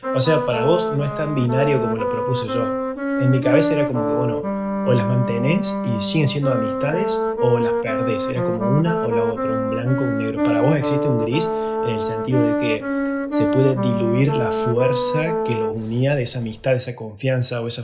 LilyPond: \new Staff \with { instrumentName = "bassoon" } { \time 4/4 \tempo 4 = 122 c'8 b8 a4 gis4 a4 | b4 c'4 cis'4 d'4 | d4 g2.~ | g4 c'4 a4 ais4 |
c'4 f8 g8 a8 ais8 c'4 | cis'4 d'4 d4 a4~ | a4 d'4 cis'4 d'4 | g4 a4 b4 a4 | }